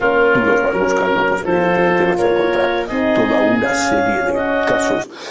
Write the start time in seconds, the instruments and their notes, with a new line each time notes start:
0.00 tuba A#3, horn C#4, oboe F4, clarinet A#4
0.72 tuba F#3, oboe A#4
1.43 tuba F3, horn F4, oboe A4, clarinet C5
2.17 tuba A#3, oboe A#4, clarinet C#5
2.86 tuba C4, horn D#4, oboe G#4, clarinet D#5
3.60 tuba C#4, horn C#4, clarinet F5
4.33 oboe F#4, clarinet D#5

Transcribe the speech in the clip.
tú los vas buscando, pues evidentemente vas a encontrar toda una serie de casos